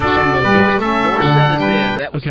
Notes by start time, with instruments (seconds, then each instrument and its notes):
0.00 double bass D4, saxophone F#4, trumpet A4, oboe D5
0.42 double bass G3, saxophone G4, trumpet B4
0.77 double bass A3, saxophone C#4, trumpet A4, oboe E5
1.20 double bass D3, saxophone D4, oboe F#5
1.57 double bass G3, trumpet B4, oboe G5